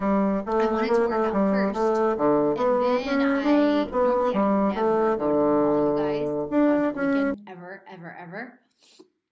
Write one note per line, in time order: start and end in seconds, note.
0.00 0.42 G3
0.45 0.87 A3
0.87 1.09 A#3
1.09 1.31 A3
1.32 1.73 G3
1.73 2.16 A3
2.17 2.56 D3
2.56 2.99 B3
3.05 3.42 C#4
3.42 3.86 D4
3.91 4.33 B3
4.33 4.74 G3
4.74 5.17 A3
5.17 6.47 D3
6.50 6.93 D4
6.94 7.34 C#4